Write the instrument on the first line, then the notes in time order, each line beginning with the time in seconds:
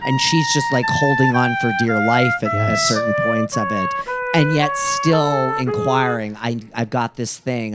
trumpet
0.00 A#5
0.81 A5
1.33 G5
1.87 F5
2.44 E5
2.94 D5
3.51 C#5
4.06 B4
4.60 C#5
5.12 A4
5.66 G#4